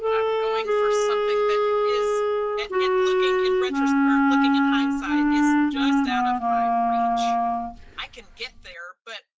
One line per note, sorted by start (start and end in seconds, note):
0.00 0.64 A4
0.64 2.67 G#4
2.70 3.68 F#4
3.68 5.03 C#4
5.06 5.72 D4
5.72 6.05 C#4
6.05 6.38 B3
6.38 7.73 A#3